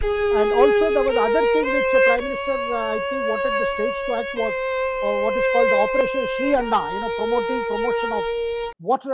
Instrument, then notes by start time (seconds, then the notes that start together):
violin
0.01 G#4
1.09 A#4
1.63 C5
2.19 C#5
4.36 C5
6.59 A#4